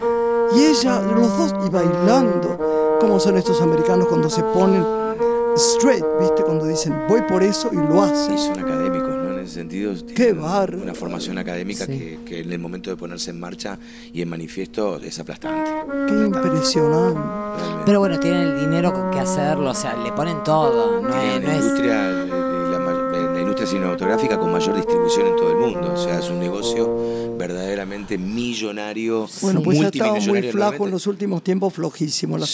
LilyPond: \new Staff \with { instrumentName = "bassoon" } { \time 4/4 \tempo 4 = 70 ais4 g4 f4 dis4 | ais4 a4 ais4 dis4 | dis'4 d'4 c'4 ais4~ | ais1~ |
ais2 dis'8 cis'8 c'8 ais8 | gis4 cis'4 fis4 gis4 | ais8 c'8 cis'4 c'2 | a4 ais4 f4 ais,4 | }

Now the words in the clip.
Y ella, los dos, y bailando, como son estos americanos cuando se ponen straight, ¿viste? Cuando dicen voy por eso y lo hacen. Y son académicos, ¿no? En ese sentido. Qué bárbaro. Una formación académica Sí. que, que en el momento de ponerse en marcha y en manifiesto es aplastante. Qué aplastante, impresionante. Realmente. Pero bueno, tienen el dinero con que hacerlo, o sea, le ponen todo. No es, no industria, eh, eh, la, eh, la industria cinematográfica con mayor distribución en todo el mundo. O sea, es un negocio verdaderamente millonario, Bueno, pues ha estado muy multimillonario flaco en los últimos tiempos, flojísimo las